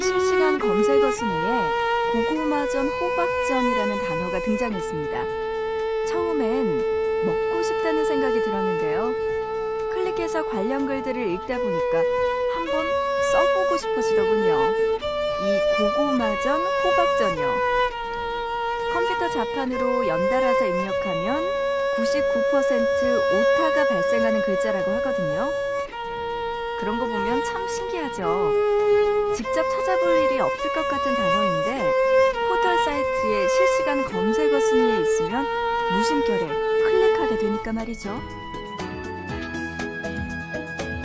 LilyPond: \new Staff \with { instrumentName = "violin" } { \time 4/4 \tempo 4 = 51 fis'8 gis'8 ais'4 b'2 | a'1~ | a'4.~ a'16 b'4 cis''4 a'16~ | a'8. d''4 cis''4 b'8 ais'8.~ |
ais'8. c''4 cis''2~ cis''16~ | cis''2 ais'2 | gis'4 c''4 cis''4 c''8 ais'8 | c''4 a'4 ais'4 a'4 | }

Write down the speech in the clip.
실시간 검색어 순위에 고구마전 호박전이라는 단어가 등장했습니다. 처음엔 먹고 싶다는 생각이 들었는데요. 클릭해서 관련 글들을 읽다 보니까 한번 써보고 싶어지더군요. 이 고구마전 호박전이요. 컴퓨터 자판으로 연달아서 입력하면 99% 오타가 발생하는 글자라고 하거든요. 그런 거 보면 참 신기하죠. 직접 찾아볼 일이 없을 것 같은 단어인데 포털 사이트에 실시간 검색어 순위에 있으면 무심결에 클릭하게 되니까 말이죠.